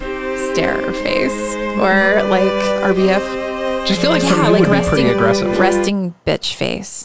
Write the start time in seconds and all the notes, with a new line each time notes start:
0.00 C4 D#4 G4 C5
0.99 G#3 C5
1.95 G3 G4 B4 D5
2.94 C4 C5 D#5
3.92 F3 G#4 D5
4.92 G3 G4 B4
5.40 F4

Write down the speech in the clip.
stare or face mm-hmm. or like RBF. I feel like from you would be pretty aggressive. resting bitch face.